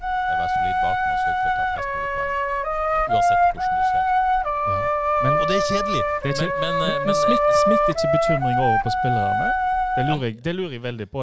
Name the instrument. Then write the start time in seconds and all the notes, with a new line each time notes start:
flute
0.00 F#5
1.76 C#5
2.64 D#5
3.08 F5
3.56 F#5
4.44 D5
6.21 C#5
7.04 D5
7.94 E5
8.39 F#5
8.60 G5
8.83 F#5